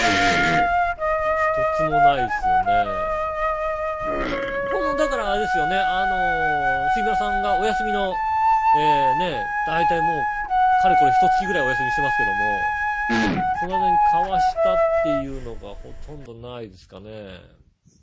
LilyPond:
\new Staff \with { instrumentName = "flute" } { \time 4/4 \tempo 4 = 126 f''2 dis''2 | f''8 fis''16 gis''16 fis''8 f''8 dis''2~ | dis''4 cis''2 fis''4~ | fis''1~ |
fis''4 a''2~ a''8 gis''8~ | gis''2 fis''2 | gis''1 | fis''8 gis''16 a''16 gis''4 fis''8 e''4. | }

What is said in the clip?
ええ一つもないですよね。ええこの、だからあれですよね、あのー杉村さんがお休みの、えー、ね、だいたいもう、かれこれ一月ぐらいお休みしてますけども、うん。その間に交わしたっていうのがほとんどないですかね。